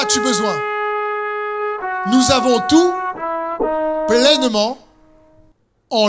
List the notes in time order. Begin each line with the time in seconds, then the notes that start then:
0.00 G#4
1.81 F#4
3.15 E4
3.62 D#4